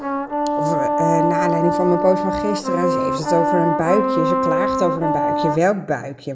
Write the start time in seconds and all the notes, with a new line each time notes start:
0.00 C#4
0.28 D4
2.62 C4
3.24 D4
3.84 C4
4.99 D4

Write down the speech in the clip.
Of uh, naar aanleiding van mijn post van gisteren, ze heeft het over een buikje, ze klaagt over een buikje. Welk buikje?